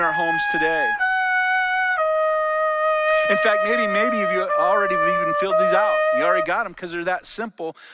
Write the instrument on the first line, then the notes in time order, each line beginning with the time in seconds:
trumpet
0.00 G#5
0.98 F#5
1.97 D#5
4.47 D5
5.50 D#5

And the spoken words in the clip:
our homes today. In fact, maybe, maybe you already have even filled these out. You already got them because they're that simple.